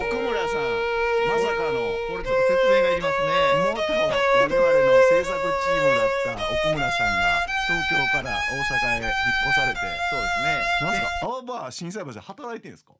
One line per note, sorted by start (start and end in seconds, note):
0.00 2.23 A#4
2.25 3.00 C5
3.00 3.75 C#5
3.75 4.11 D#5
4.11 4.48 C#5
4.49 5.23 C5
5.23 6.35 C#5
6.38 6.75 D#5
6.77 7.47 F5
7.47 8.22 G5
8.25 9.00 G#5
9.01 9.74 G5
9.74 11.24 F5